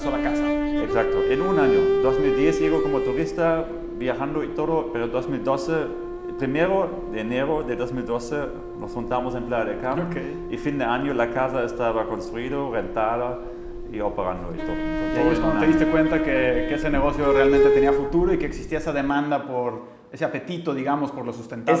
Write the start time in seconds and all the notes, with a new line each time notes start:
0.00 D4
0.87 G4
3.50 F4
14.57 D#4
17.21 G#4